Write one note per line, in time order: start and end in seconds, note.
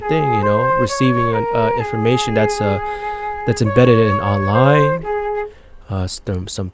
0.00 0.42 G#4
0.42 0.87 C5
0.88 1.33 C#5
1.33 1.79 A#4
1.79 3.62 G#4
3.64 4.53 C#5
4.53 4.99 C5
5.03 5.48 G#4